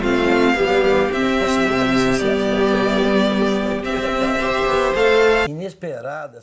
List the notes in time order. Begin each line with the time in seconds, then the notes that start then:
0.00 A3 C4 F4 F5
0.54 G3 B3 G4
1.11 C4 E5
1.66 C3
2.18 G3 B3 D5
3.82 C4 E5
4.38 G4 C5
4.65 B3
4.94 A3 A4 F5